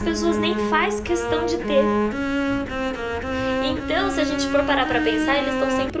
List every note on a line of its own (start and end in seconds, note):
0.00 1.06 G#3
1.06 1.59 A#3
1.63 2.12 G#3
2.12 2.65 C#4
2.69 2.94 C4
2.94 3.21 A#3
3.22 3.76 C4
3.78 4.82 C#4
4.82 5.35 D#4
5.35 5.88 C4